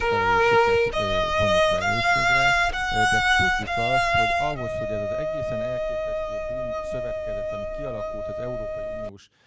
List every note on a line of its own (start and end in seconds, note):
0.00 0.90 A#4
0.93 1.81 D#5
1.81 2.71 F5
2.73 3.64 F#5
3.67 4.55 F5
4.55 9.09 D#5